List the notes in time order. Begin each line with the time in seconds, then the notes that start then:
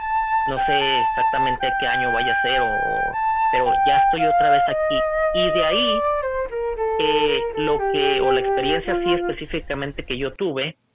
0.00 A5
0.55 G5
0.79 A5
1.59 G5
3.12 A5
3.64 G5
4.18 F5
4.68 D#5
5.70 D5
6.22 C5
6.50 A#4
6.76 A4
7.27 A#4
7.54 A4
7.78 G4
8.84 F4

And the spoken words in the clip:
No sé exactamente qué año vaya a ser, o, pero ya estoy otra vez aquí. Y de ahí, eh, lo que, o la experiencia así específicamente que yo tuve,